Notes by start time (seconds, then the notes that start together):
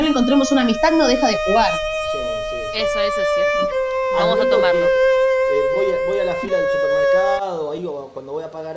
0.01 D#5
2.79 D5
3.70 C5
6.48 C#5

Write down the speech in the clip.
le encontremos una amistad no deja de jugar. Sí, sí. sí. Eso, eso es cierto. Vamos a tomarlo. que, eh, voy, a, voy a la fila del supermercado, ahí o cuando voy a pagar